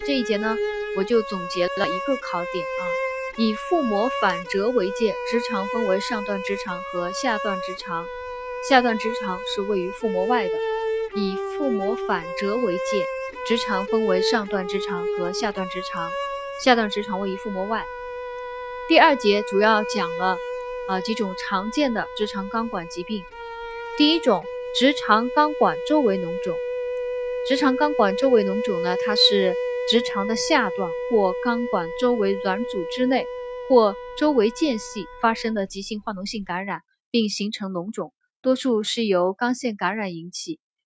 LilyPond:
\new Staff \with { instrumentName = "violin" } { \time 4/4 \tempo 4 = 54 gis'4 cis''4 c''4 cis''4 | b'2 cis''4 b'4~ | b'4 a'4 g'4 c''4 | b'8 a'8 gis'4 cis''4 b'4~ |
b'1~ | b'4 ais'4 b'2~ | b'1~ | b'1 | }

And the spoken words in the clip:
这一节呢，我就总结了一个考点啊，以腹膜反折为界，直肠分为上段直肠和下段直肠，下段直肠是位于腹膜外的。以腹膜反折为界，直肠分为上段直肠和下段直肠，下段直肠位于腹膜外。第二节主要讲了。啊，几种常见的直肠钢管疾病。第一种，直肠钢管周围脓肿。直肠钢管周围脓肿呢，它是直肠的下段或钢管周围软组织内或周围间隙发生的急性化脓性感染，并形成脓肿，多数是由肛腺感染引起，